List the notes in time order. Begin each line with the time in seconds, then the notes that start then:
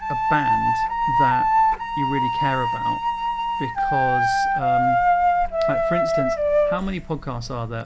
0.00 A5
0.88 A#5
1.31 A5
1.78 A#5
3.75 G5
4.59 F5
5.50 E5
6.36 D5